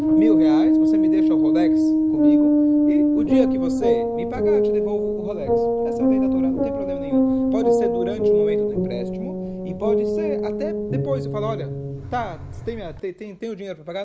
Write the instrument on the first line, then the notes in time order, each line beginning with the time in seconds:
tuba
0.00 D#4
2.16 D4
3.28 C4
3.81 A#3
4.36 G#3
5.46 A#3
6.00 C4
6.56 C#4
7.10 C4
7.62 A#3
8.18 G#3
8.74 F#3
9.81 G#3
10.90 C#3